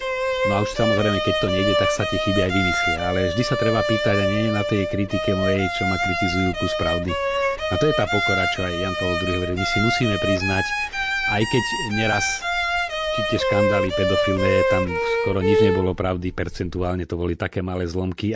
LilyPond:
\new Staff \with { instrumentName = "violin" } { \time 4/4 \tempo 4 = 121 c''4. d''8 dis''4 d''4 | dis''4 f''4 d''2~ | d''2~ d''16 dis''4 f''8.~ | f''4~ f''16 dis''4 cis''4 dis''8.~ |
dis''16 f''4 dis''2 f''8.~ | f''16 dis''8. gis''4 g''4 ais''4 | g''4 f''4 dis''4 c''4 | d''4 c''4 ais'4 a'4 | }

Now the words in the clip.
No a už samozrejme, keď to nejde, tak sa tie chyby aj vymyslia. Ale vždy sa treba pýtať a nie na tej kritike mojej, čo ma kritizujú ku pravdy. A to je tá pokora, čo aj Jan Pavel II hovorí. My si musíme priznať, aj keď neraz či tie škandály pedofilné, tam skoro nič nebolo pravdy, percentuálne to boli také malé zlomky,